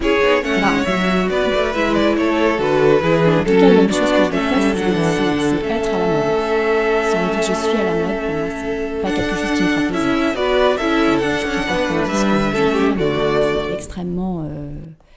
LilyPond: <<
  \new Staff \with { instrumentName = "violin" } { \time 4/4 \tempo 4 = 139 cis''4 fis''4 e''4 d''4 | e''8 d''8 cis''4 b'2 | a'4 d''4 e''4 fis''4~ | fis''4 e''2.~ |
e''1~ | e''4 fis''2 e''4 | d''4 e''4 fis''2 | e''2 d''2 | }
  \new Staff \with { instrumentName = "violin" } { \time 4/4 gis'4 cis''2 b'4~ | b'4 a'2 gis'4 | a'4 fis'4 a'2~ | a'1~ |
a'1~ | a'1 | b'4 a'2 b'4~ | b'4 a'8 g'8 fis'2 | }
  \new Staff \with { instrumentName = "viola" } { \time 4/4 e'8 dis'8 cis'4 fis'2 | e'2 fis'4 e'8 d'8 | cis'4 d'4 cis'4 d'4~ | d'4 cis'2.~ |
cis'1~ | cis'4 d'2 e'4 | fis'4 e'4 d'2~ | d'4 cis'4 a2 | }
  \new Staff \with { instrumentName = "cello" } { \time 4/4 cis'8 b8 a8 gis8 fis4 b8 a8 | gis4 a4 d4 e4 | fis4 b4 a8 g8 fis8 e8 | d4 a2.~ |
a1~ | a4 d'2 cis'4 | b4 cis'4 d'8 cis'8 b8 a8 | g4 a4 d2 | }
>>